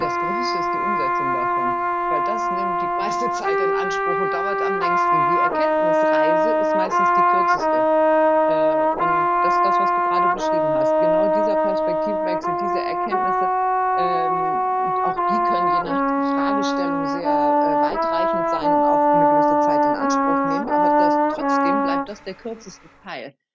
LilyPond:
\new Staff \with { instrumentName = "trombone" } { \time 4/4 \tempo 4 = 87 f'1~ | f'4 g'2 f'4 | dis'2 f'4 dis'4~ | dis'4 f'2 dis'4~ |
dis'2 f'4 fis'4~ | fis'2 f'4 cis'4~ | cis'4 d'4 e'4 d'4~ | d'4 cis'4 d'4 cis'4 | }